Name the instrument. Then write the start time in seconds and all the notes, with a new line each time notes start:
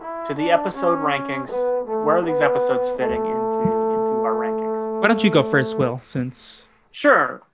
trombone
0.00 E4
0.36 D4
0.73 C#4
1.49 B3
1.85 A3
2.25 B3
2.98 A3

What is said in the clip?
to the episode rankings. Where are these episodes fitting into into our rankings? why don't you go first, Will? Since Sure.